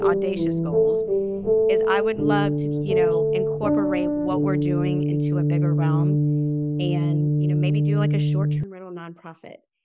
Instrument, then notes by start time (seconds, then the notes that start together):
tuba
0.00 G3
0.36 E3
0.71 A3
1.07 G3
1.45 A3
2.18 D3
2.88 A3
3.62 D4
4.29 D3